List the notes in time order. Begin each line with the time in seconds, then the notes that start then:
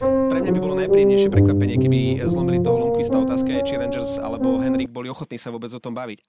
0.01 C4
0.46 F#3
0.88 G3
1.33 G2
1.74 C3
2.23 F3
2.65 A#3
3.09 C4
3.52 C#4
4.40 C4